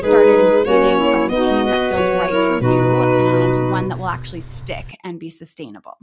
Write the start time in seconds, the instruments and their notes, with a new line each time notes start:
0.00 tuba G#3, saxophone D#4, clarinet G#4, violin B4
0.64 tuba A#3, saxophone C#4, clarinet F#4, violin C#5
0.96 clarinet E4
1.28 tuba B3, clarinet D#4, saxophone F#4, violin D#5
1.64 clarinet B4
1.95 tuba F#3, violin C#5
2.29 saxophone E4, clarinet A#4
2.60 tuba B2, saxophone D#4, clarinet F#4, violin B4